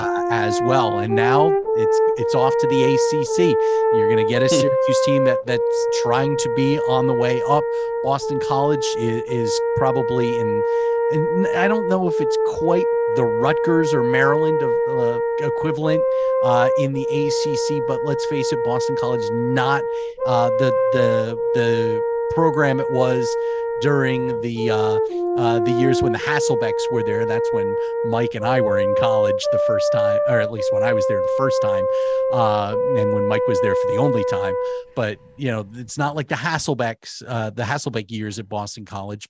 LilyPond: \new Staff \with { instrumentName = "horn" } { \time 4/4 \tempo 4 = 55 f'4 g'8 a'8 ais'4 a'4 | c''4 ais'2~ ais'8 a'8~ | a'8 ais'2~ ais'8 a'8 ais'8~ | ais'2~ ais'8 c''4 ais'8~ |
ais'2~ ais'8 c''4 ais'8~ | ais'2~ ais'8 a'8 f'4 | ais'2 c''4 d''4 | c''2 b'2 | }